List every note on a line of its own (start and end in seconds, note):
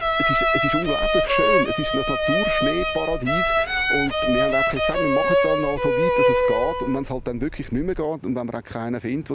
0.00 0.84 E5
0.84 1.26 D#5
1.27 1.65 C#5
1.65 3.22 D#5
3.26 3.66 E5
3.66 4.08 F#5
4.10 4.51 D#5
4.51 4.72 E5
4.76 4.94 D#5
4.94 5.76 C#5
5.76 7.02 B4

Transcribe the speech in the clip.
es ist, es ist unglaublich schön. Es ist ein Naturschneeparadies und wir haben einfach gesagt, wir machen dann noch so weit, dass es geht und wenn es halt dann wirklich nicht mehr geht und wenn man auch keinen findet, der